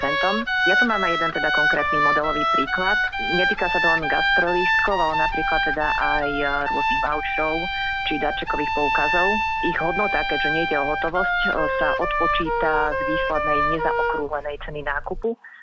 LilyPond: \new Staff \with { instrumentName = "oboe" } { \time 4/4 \tempo 4 = 135 cis''4 fis''4 e''4 fis''4 | d''4 e''4 fis''4 g''4 | a''4 g''4 a''4 ais''8 a''8 | g''4 a''8 g''8 f''4 a''4 |
g''2. a''4~ | a''2 g''2~ | g''4 f''4 c''4 d''4 | ais'4 c''4 d''4 ais'4 | }